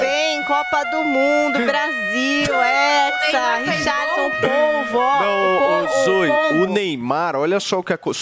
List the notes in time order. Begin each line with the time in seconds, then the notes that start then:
0.00 F#5
0.83 F5
1.65 D#5
2.51 F5
2.89 F#5
3.33 D#5
4.98 C#5
5.83 D#5